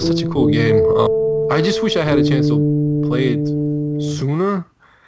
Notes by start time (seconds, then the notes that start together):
0.00 E3
0.36 D3
0.66 A3
2.08 D3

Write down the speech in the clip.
Such a cool game. Um, I just wish I had a chance to play it sooner.